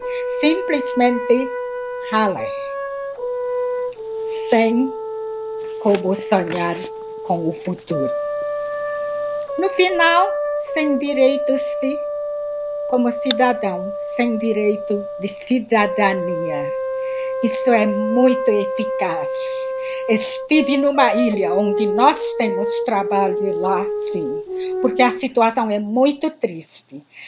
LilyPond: \new Staff \with { instrumentName = "horn" } { \time 4/4 \tempo 4 = 76 b'2. cis''4 | b'4 a'2.~ | a'2 d''2 | cis''8 d''4 cis''8 d''2~ |
d''1 | c''1~ | c''2 cis''8 dis''8 gis'4 | ais'4 gis'2 fis'4 | }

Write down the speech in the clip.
Simplesmente ralé. Sem como sonhar com o futuro. No final, sem direitos de, como cidadão, sem direito de cidadania. Isso é muito eficaz. Estive numa ilha onde nós temos trabalho lá, sim porque a situação é muito triste.